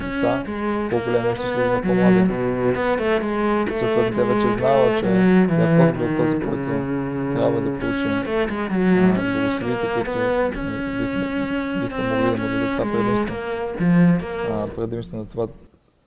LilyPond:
\new Staff \with { instrumentName = "cello" } { \time 4/4 \tempo 4 = 131 cis'4 gis4 ais4 b4 | fis4 b,4 b8 a8 gis4 | a4 gis4 a4 fis4 | e4 dis4 cis2~ |
cis4 cis'4 a8 gis8 fis4 | cis'4 ais4 b4 cis'4~ | cis'2 c'4 cis'4 | gis4 ais4 f4 ais4 | }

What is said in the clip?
деца по-големия ще служи на по-младия. И съответно тя вече е знала, че Яков е бил този, който трябва да получи а, благословите, които нали, биха, биха могли да му дадат това предимство. А, предимство на това